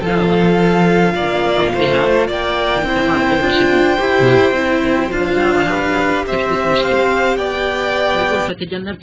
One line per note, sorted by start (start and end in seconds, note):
0.00 1.14 F3
0.00 2.84 F4
0.00 1.13 A4
0.00 2.30 F5
1.15 1.71 A#3
1.15 1.71 D5
1.74 2.29 A3
1.74 2.27 C5
2.27 2.83 A#3
2.27 2.83 D5
2.27 5.11 G5
2.83 3.39 C4
2.83 3.41 E4
2.83 5.69 C5
3.41 3.97 D4
3.41 3.97 F4
3.97 4.51 E4
3.97 4.53 G4
4.51 5.08 C4
4.51 5.10 E4
5.11 6.24 D4
5.11 5.67 F4
5.11 6.25 F5
5.67 8.50 G4
5.67 6.25 B4
6.25 7.36 C4
6.25 7.37 C5
6.25 6.82 E5
6.82 7.36 F5
7.36 8.49 B3
7.36 8.50 D5
7.36 8.50 G5